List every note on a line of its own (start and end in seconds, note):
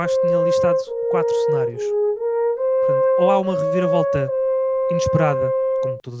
0.00 0.86 C5
0.87 1.73 A#4
1.73 2.16 G#4
2.16 2.57 A#4
2.57 3.42 C5
3.42 4.27 C#5
4.27 5.98 C5